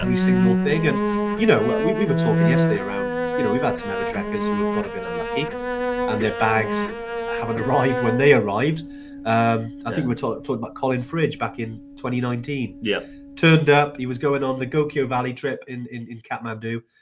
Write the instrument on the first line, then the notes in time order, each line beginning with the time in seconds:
cello
0.01 F#3
0.71 G#3
1.38 A3
2.07 E3
2.76 B3
3.78 A#3
4.15 G#3
4.84 A#3
5.51 B3
6.22 A#3
6.55 G#3
6.89 A#3
7.59 B3
8.29 C#4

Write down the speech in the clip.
every single thing. And you know, we, we were talking yesterday around. You know, we've had some ever trekkers who have got a bit unlucky, and their bags haven't arrived when they arrived. Um, I think we were talk, talking about Colin Fridge back in 2019 Yeah. turned up. He was going on the Gokyo Valley trip in, in, in Kathmandu.